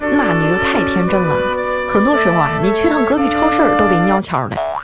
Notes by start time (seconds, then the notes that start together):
0.00 D4 F#4 A4 D5
0.55 C#4
1.07 B3 B4
1.57 D5
2.10 A3 A4 E5
2.61 C#5
3.13 D4 D5 F5